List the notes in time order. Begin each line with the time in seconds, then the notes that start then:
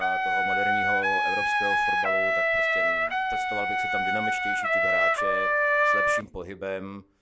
0.00 F#5
1.03 G#5
2.05 E5
3.10 F#5
4.64 E5
5.16 D5